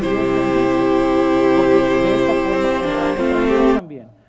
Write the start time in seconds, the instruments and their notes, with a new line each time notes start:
0.00 cello C3, viola E4, violin G4 C5
2.52 cello C4
2.83 cello A#3, viola D4
3.16 cello A3, viola C4, violin F4
3.48 violin G4